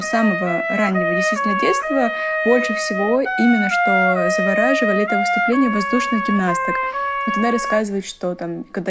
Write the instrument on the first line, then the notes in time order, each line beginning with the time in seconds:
trumpet
0.00 D#5
0.45 E5
0.93 D#5
1.35 C#5
1.82 D#5
3.24 F#5
3.70 F5
4.15 D#5
5.07 F5
5.52 C#5
6.46 C5
6.92 C#5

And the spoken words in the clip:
с самого раннего действительно детства больше всего именно что завораживали это выступление воздушных гимнасток. Вот она рассказывает, что там, когда